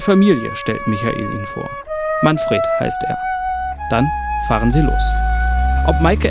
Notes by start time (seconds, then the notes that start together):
0.00 C#5
1.86 D#5
2.34 E5
2.80 F#5
3.77 G#5
4.70 F#5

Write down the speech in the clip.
Familie stellt Michael ihn vor. Manfred heißt er. Dann fahren sie los. Ob Maike